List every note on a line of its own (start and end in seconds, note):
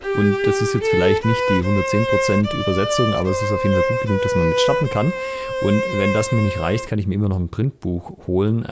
0.02 0.80 G4
0.80 1.21 A4
1.21 1.62 B4
1.62 2.43 C5
2.43 3.24 D5
3.25 4.05 C5
4.05 4.84 B4
4.84 6.87 C5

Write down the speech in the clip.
Und das ist jetzt vielleicht nicht die 110% Übersetzung, aber es ist auf jeden Fall gut genug, dass man mit starten kann. Und wenn das mir nicht reicht, kann ich mir immer noch ein Printbuch holen, äh,